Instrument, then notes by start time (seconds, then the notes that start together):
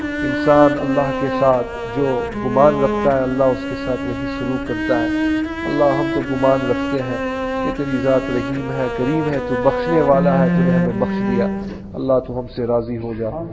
cello
0.00 D4
0.77 C4
1.54 A#3
2.33 G#3
3.12 C#4
4.66 D#4
5.44 E4
6.23 C#4
6.99 C4
7.76 C#4
8.56 A#3
9.34 B3
10.12 F3
10.91 G3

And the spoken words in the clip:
انسان اللہ کے ساتھ جو گمان رکھتا ہے، اللہ اس کے ساتھ وہی سلوک کرتا ہے۔ اللہ ہم تو گمان رکھتے ہیں کہ تیری ذات رحیم ہے، کریم ہے، تو بخشنے والا ہے، تو نے ہمیں بخش دیا۔ اللہ تو ہم سے راضی ہو جا۔